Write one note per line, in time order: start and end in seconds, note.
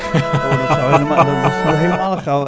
0.00 1.07 G#3
0.00 1.56 E4
0.00 1.03 B4
0.00 1.05 E5
1.03 2.07 F#3
1.03 2.06 A4
1.03 2.07 F#5
1.58 2.07 D#4